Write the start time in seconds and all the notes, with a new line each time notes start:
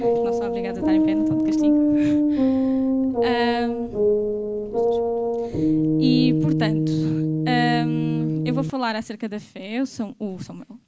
0.00 A#3
0.81 D#4
1.59 D4
2.36 C4
3.13 A#3
3.93 G#3
4.73 A#3
5.53 D#3